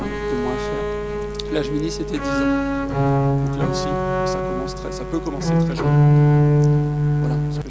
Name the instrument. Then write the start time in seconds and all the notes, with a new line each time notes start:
double bass
0.00 G#3
2.18 C#4
2.92 C#3
3.61 F#3
5.42 E3
5.81 D3